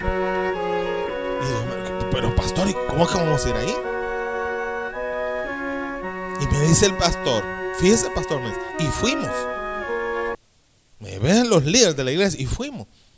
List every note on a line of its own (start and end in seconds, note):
0.00 0.53 F#3
0.00 0.53 F#4
0.00 0.54 A#4
0.00 2.73 C#5
0.53 1.08 F3
0.53 1.07 G#4
0.53 0.81 G#4
0.84 1.08 A#4
1.08 1.62 C#3
1.08 1.36 F#4
1.08 1.63 B4
1.36 1.62 F4
1.62 2.72 F#3
1.62 5.44 F#4
1.62 2.72 A#4
2.72 3.81 B3
2.72 3.81 B4
2.72 3.82 D#5
3.82 4.91 A#3
3.82 4.91 C#5
3.82 4.91 F#5
4.91 5.43 B3
4.91 5.46 D#5
4.91 6.00 G#5
5.43 5.98 C#4
5.43 6.00 F4
5.43 8.73 C#5
6.00 7.64 F#3
6.00 9.79 F#4
6.00 9.25 A#5
7.64 8.44 F#4
8.44 8.72 F4
8.72 8.99 D#4
8.72 9.81 D#5
8.99 9.26 C#4
9.25 9.53 B3
9.25 10.34 G#5
9.55 9.82 G#3
9.79 10.34 F4
9.79 10.35 C#5
9.86 10.35 A#3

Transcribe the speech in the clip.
pero pastor, ¿cómo es que vamos a ir ahí? Y me dice el pastor, fíjese pastor, y fuimos. Me ven los líderes de la iglesia y fuimos.